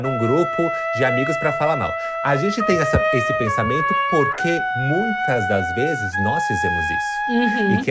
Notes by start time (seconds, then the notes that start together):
0.03 E5
2.59 D#5
3.46 C#5
4.38 F#5
6.12 G#5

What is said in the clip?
num grupo de amigos para falar mal. A gente tem essa, esse pensamento porque muitas das vezes nós fizemos isso. Uhum. E que